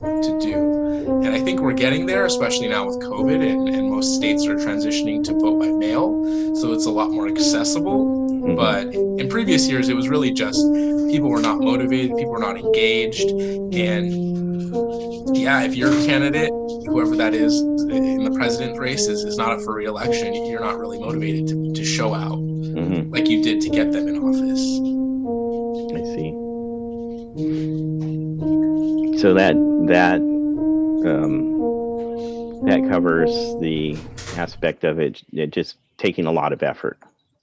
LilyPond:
\new Staff \with { instrumentName = "tuba" } { \time 4/4 \tempo 4 = 57 dis'8 d'8 c'4 b4 c'4 | d'4 dis'2 d'8 c'8 | b8 g8 c'4 d'4 c'8 ais8 | a8 g8 f4 ais8 c'8 d'8 ais8 |
dis'8 d'8 c'8 ais8 gis4 ais4 | dis2 dis'8 d'8 c'4 | ais2 dis4 dis'4 | d'4 dis'4 ais4 c'8 ais8 | }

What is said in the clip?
to do. And i think we're getting there especially now with covid and, and most states are transitioning to vote by mail so it's a lot more accessible. Mhm. but in previous years it was really just people were not motivated people were not engaged. And yeah if your candidate whoever that is in the president race is, is not up for reelection you're not really motivated to, to show out Mhm. like you did to get them in office I see. So that that um, that covers the aspect of it, it just taking a lot of effort.